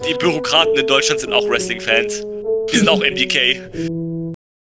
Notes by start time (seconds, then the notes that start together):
0.00 B3
0.62 A3
1.25 G#3
1.57 F#3
1.86 G#3
2.43 A3
2.78 G#3
3.08 F#3
3.74 E3